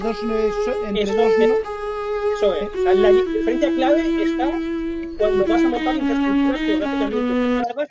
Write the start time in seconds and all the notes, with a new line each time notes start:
0.00 G#4
1.08 A4
1.64 G#4
2.74 F#4
3.26 E4
5.19 F#4
5.46 E4
5.74 D#4
5.99 C#4
6.54 D#4
6.82 C#4
7.12 B3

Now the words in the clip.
dos, eh, entre Eso dos es. no- Eso es. O sea, la diferencia clave está cuando vas a montar infraestructuras geográficamente separadas